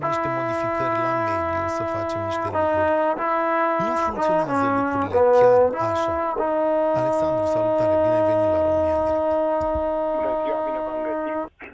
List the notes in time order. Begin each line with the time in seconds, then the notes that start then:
0.02 E4
2.53 D#4
3.17 E4
4.16 D#4
4.46 C#4
5.12 B3
5.72 E4
6.38 D#4